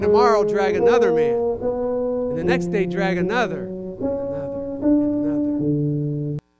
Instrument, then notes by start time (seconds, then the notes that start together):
tuba
0.00 G#3
0.78 A#3
1.61 B3
2.42 F3
3.18 F#3
4.00 C#4
4.82 D4
5.59 D3